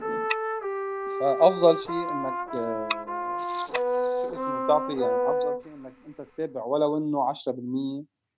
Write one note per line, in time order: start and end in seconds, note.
0.00 0.61 A4
0.61 1.85 G4
1.87 2.47 F4
2.47 3.07 E4
3.07 3.69 F4
3.71 4.33 B3
4.34 4.96 C4
4.98 5.60 B3